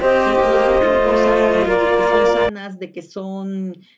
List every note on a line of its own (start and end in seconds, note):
0.00 0.39 C4
0.00 0.81 G4
0.00 1.66 C5
0.00 1.69 D#5
0.39 0.81 A#3
0.81 1.66 A3
0.81 2.48 F4
1.66 2.49 A#3
1.66 2.49 A#4
1.66 2.49 D5